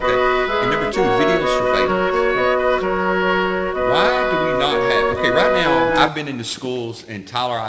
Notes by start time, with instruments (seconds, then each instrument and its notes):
0.00 bassoon B3, clarinet F#4, oboe B4, flute D#5
0.46 bassoon G#3, clarinet G#4, flute E5
0.92 bassoon A#3, clarinet F#4, oboe C#5, flute F#5
1.17 flute E5
1.39 bassoon B3, flute D#5
1.64 oboe B4
1.86 bassoon F#3, oboe A#4, flute C#5
2.11 bassoon A#3, oboe C#5
2.34 bassoon B3, flute D#5
2.57 oboe B4
2.80 bassoon F#3, oboe A#4, flute C#5
3.73 bassoon B3, oboe B4, flute D#5
4.68 bassoon A#3, oboe C#5, flute C#5
5.15 bassoon B3, oboe B4, flute D#5
5.62 bassoon E3, clarinet E4, flute G#5
5.88 clarinet D#4